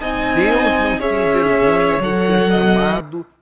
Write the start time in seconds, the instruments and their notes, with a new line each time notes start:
0.00 cello C4, viola D#4, violin D#5 G#5
1.00 cello C#4, viola G#4, violin C#5 E5
1.99 cello F#3, viola A4, violin F#5
2.50 violin D#5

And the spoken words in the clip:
Deus não se envergonha de ser chamado